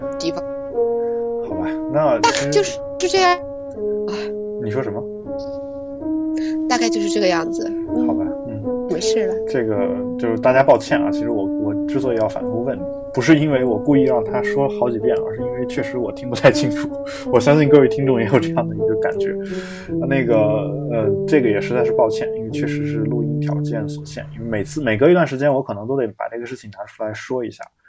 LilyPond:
\new Staff \with { instrumentName = "tuba" } { \time 4/4 \tempo 4 = 80 cis'4 ais4 dis'4 cis'4~ | cis'4 gis2 cis'4 | dis'4 e'4. dis'8 cis'8 b8 | a4 b4 cis'8 d'4. |
cis'8 b8 cis'4 b8 a8 gis4 | a8 b8 cis'4 d'8 cis'8 b8 a8 | g8 e8 a8 g8 fis8 e8 d4 | g4 a4 d2 | }